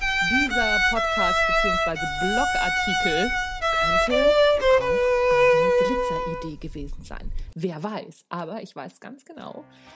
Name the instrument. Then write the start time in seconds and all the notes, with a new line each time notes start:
violin
0.00 G5
0.50 F#5
0.95 E5
1.95 F#5
3.61 E5
4.10 D5
4.60 C5
4.80 B4